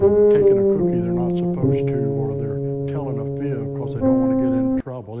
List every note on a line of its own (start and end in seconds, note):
0.00 0.40 G#3
0.40 0.78 G3
0.78 1.58 F3
1.62 4.00 C#3
4.00 4.80 C4